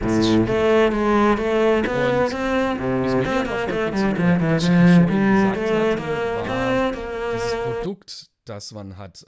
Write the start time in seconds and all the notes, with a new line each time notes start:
0.01 A2
0.47 A3
0.92 G#3
1.37 A3
1.86 B3
2.31 C4
2.79 C3
3.25 C4
3.45 A#3
3.70 A3
3.92 G3
4.17 F3
4.40 E3
4.61 F3
5.09 G3
5.54 A3
5.97 A#3
6.47 C4
6.93 A#3